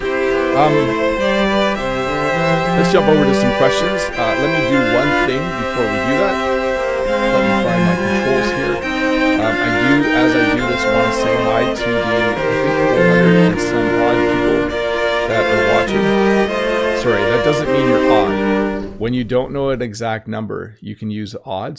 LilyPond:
<<
  \new Staff \with { instrumentName = "violin" } { \time 4/4 \tempo 4 = 102 c''2 d''4 e''4~ | e''4 d''2 g''4 | f''4 e''2. | f''4 gis''2 g''4 |
f''4 g''4 f''4 dis''4 | d''4 c''2 ais'4~ | ais'4 d''4 f''4 dis''4~ | dis''4 d''4 c''4 ais'4 | }
  \new Staff \with { instrumentName = "violin" } { \time 4/4 g'4 a'8 c''4 b'8 c''4~ | c''4 b'2 c''4~ | c''8 b'8 c''2.~ | c''1~ |
c''8 ais'4. c''2 | ais'2 a'4 f'4~ | f'4 ais'4 c''4 ais'4 | c''4 ais'4 g'2 | }
  \new Staff \with { instrumentName = "cello" } { \time 4/4 e'2 g'2~ | g'1 | f'4 g'2. | c'4 f'2 dis'4 |
f'4 dis'8 d'8 c'2 | f'4 g'4 f'8 dis'8 d'4~ | d'4 f'2 g'4 | f'2 dis'4 d'4 | }
  \new Staff \with { instrumentName = "cello" } { \time 4/4 c'8 b8 a4 g4 c8 d8 | e8 f8 g4 g'8 f'8 e'4 | d'4 c'2~ c'8 ais8 | gis8 g8 f8 g8 gis8 ais8 c'4 |
d'4 dis'4 a2 | ais4 dis4 f4 ais,4~ | ais,4 ais4 a4 g4 | a4 ais4 c'4 g4 | }
>>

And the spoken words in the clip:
Um, let's jump over to some questions. Uh, let me do one thing before we do that. Let me find my controls here. Um, I do, as I do this, want to say hi to the, I think, 400 and some odd people that are watching. Sorry, that doesn't mean you're odd. When you don't know an exact number, you can use odd.